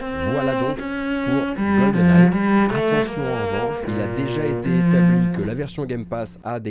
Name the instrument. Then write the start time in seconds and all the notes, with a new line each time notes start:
cello
0.00 C4
0.79 C#4
1.57 G3
1.93 F3
2.32 G3
2.69 A3
3.06 A#3
3.86 A#2
4.65 F3